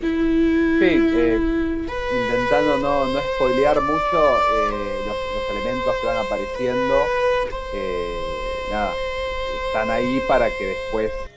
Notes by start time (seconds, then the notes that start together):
0.02 E4
1.87 B4
2.81 C5
3.76 D5
4.71 C5
6.54 B4
7.51 C5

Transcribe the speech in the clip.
Sí, eh, intentando no, no spoilear mucho eh, los, los elementos que van apareciendo, eh, nada, están ahí para que después